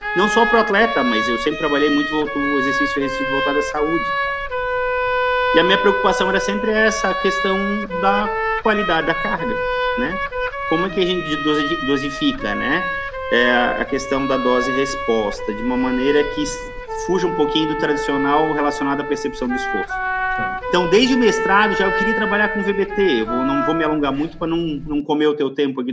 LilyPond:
\new Staff \with { instrumentName = "oboe" } { \time 4/4 \tempo 4 = 80 gis'4 cis''4 dis''4 cis''4 | c''4 cis''4 b'2~ | b'4 cis''4. b'8 a'8 dis''8 | cis''8 b'4 cis''16 b'16 cis''8 dis''4.~ |
dis''8 cis''4 c''4 cis''4.~ | cis''8 b'2 a'4.~ | a'2 g'8 fis'4 b'8 | a'2~ a'8 gis'8 e'4 | }